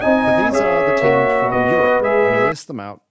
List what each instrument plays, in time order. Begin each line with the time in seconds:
0.00 tuba C4, trombone D#4, horn D#5, trumpet G#5
0.49 tuba C#4, trombone G#4, horn C#5, trumpet E5
1.00 tuba A#3, trombone F#4
1.51 tuba B3, horn B4, trumpet D#5
2.00 tuba G#3, trombone G#4, trumpet E5